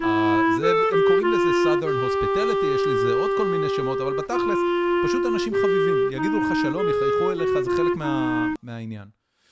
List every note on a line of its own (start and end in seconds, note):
0.00 0.60 E4
0.61 0.91 A4
0.91 1.21 G4
1.21 1.83 F4
1.83 4.28 G4
4.30 5.50 F4
5.50 6.11 G4
6.14 6.74 D#4
6.74 7.35 G#4
7.35 7.64 F#4
7.64 7.95 F4
7.99 8.56 D#4